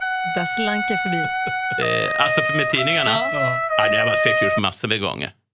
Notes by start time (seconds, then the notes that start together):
0.00 F#5
1.81 D#5
2.77 E5
3.69 D#5